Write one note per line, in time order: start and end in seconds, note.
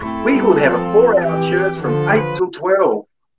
0.00 0.30 A3
0.00 1.82 C4
0.00 0.59 E4
0.00 1.21 A4
0.31 0.61 G3
0.61 1.23 F3
0.61 1.20 F4
1.20 1.80 E3
1.20 1.79 G4
1.20 1.81 G4
1.79 2.39 D3
1.79 2.39 F3
1.79 2.39 F4
1.79 2.13 A4
2.13 2.39 B4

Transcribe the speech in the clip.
we would have a four hour church from 8 till 12.